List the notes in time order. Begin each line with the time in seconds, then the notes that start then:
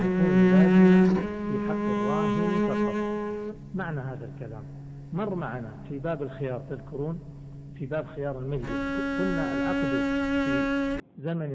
0.00 F#3
1.21 G#3
3.50 C#3
8.67 C#4